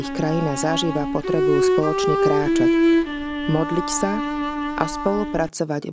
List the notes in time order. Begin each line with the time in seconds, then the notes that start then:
0.00 C#4
1.23 F#4
1.82 G4
2.44 E4
3.05 D4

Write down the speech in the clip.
ich krajina zažíva, potrebujú spoločne kráčať, modliť sa a spolupracovať